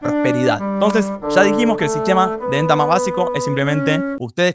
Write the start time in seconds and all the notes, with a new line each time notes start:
0.01 D4
0.58 G3
1.21 D3
1.78 A3
2.39 B3
3.61 C#4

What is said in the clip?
prosperidad. Entonces, ya dijimos que el sistema de venta más básico es simplemente ustedes